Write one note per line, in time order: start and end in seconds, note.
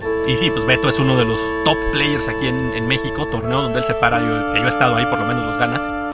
0.00 4.10 A3
0.00 3.42 E4
0.00 4.08 C#5
0.00 3.41 A5
3.42 6.12 A4
3.42 4.10 E5
4.08 6.12 D4
4.08 6.12 D5
4.08 6.12 F5